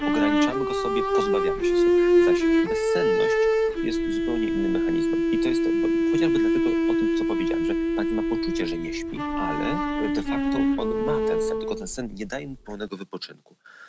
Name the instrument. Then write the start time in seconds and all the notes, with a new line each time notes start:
viola
0.00 D4
0.51 G4
1.60 F4
2.40 E4
2.66 A4
3.75 E4
9.16 D4
10.25 C#4
10.77 A3